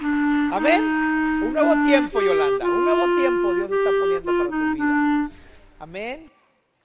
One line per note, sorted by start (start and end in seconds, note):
0.00 0.53 D4
0.54 1.55 D#4
1.55 2.07 D4
2.12 2.61 G4
2.61 3.66 F4
3.67 4.20 G4
4.24 4.48 F4
4.48 4.74 D#4
4.75 5.28 D4